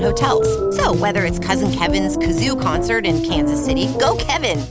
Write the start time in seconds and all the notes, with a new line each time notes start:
0.00 A#3
0.28 A3
0.57 G3
0.89 F3
1.49 C4
1.85 D4
2.14 E4
2.44 C4
2.72 F4
3.02 E4
3.32 D4
3.63 C4
3.94 A#3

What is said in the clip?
hotels. So, whether it's Cousin Kevin's Kazoo concert in Kansas City, go Kevin,